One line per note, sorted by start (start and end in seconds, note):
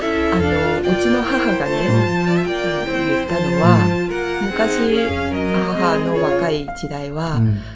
0.00 0.41 C#4
0.00 0.42 E4
0.00 0.82 A4
0.00 0.40 E5
0.40 0.61 D4
0.40 0.85 D4
0.40 0.80 F5
0.61 1.23 F4
0.83 1.65 A#3
0.83 1.24 D5
0.83 1.64 G5
1.23 1.64 E4
1.23 2.27 C5
1.64 1.85 A3
1.64 2.85 F4
1.64 2.44 A5
1.88 2.06 G3
2.06 2.46 F3
2.27 2.36 D5
2.36 2.46 E5
2.44 2.86 A#3
2.44 2.86 D5
2.44 3.25 G5
2.85 3.27 C4
2.85 3.25 E4
2.85 4.07 C5
3.27 4.09 F3
3.27 4.50 F4
3.27 4.09 A5
4.07 4.49 A#3
4.07 4.48 A#4
4.07 4.92 F#5
4.49 4.90 C4
4.49 4.89 D#4
4.49 5.30 G#4
4.89 5.50 C#4
4.89 5.32 C#4
4.89 5.33 F5
5.30 5.72 F#3
5.30 5.70 A#4
5.30 6.14 D#5
5.53 5.62 C4
5.62 5.73 A#3
5.73 6.13 G#3
5.73 6.13 C4
5.73 6.58 G#4
6.13 6.53 C#3
6.13 6.54 F4
6.13 6.55 C#5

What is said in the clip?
あのうちの母がね、うん。あの言ったのは、昔母の若い時代は、うん。